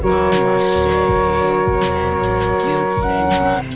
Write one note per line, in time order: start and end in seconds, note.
0.00 3.62 F#3
0.00 3.00 F#4
0.00 3.61 A#4
0.00 3.02 C#5
3.02 3.62 C#4
3.02 3.62 F#5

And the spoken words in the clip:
all my shame and you changed my